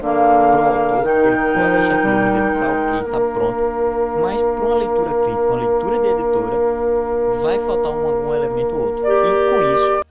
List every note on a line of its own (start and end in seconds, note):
0.00 1.00 D3
0.00 1.02 A#3
0.00 10.02 A#4
0.00 1.04 F5
1.02 1.52 D#3
1.02 3.02 D#4
1.02 3.04 G5
1.54 2.02 F3
2.02 2.52 G3
2.53 3.03 G#3
3.02 10.02 A#3
3.02 9.02 D4
3.02 9.03 F5
9.03 10.02 G4
9.03 10.02 D5